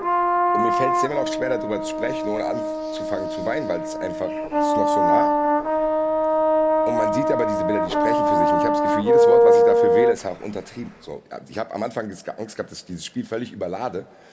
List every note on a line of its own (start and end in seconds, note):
0.00 1.11 F4
1.11 4.50 D#4
4.50 5.63 D4
5.63 7.89 D#4
7.91 9.03 D4
9.03 10.16 A#3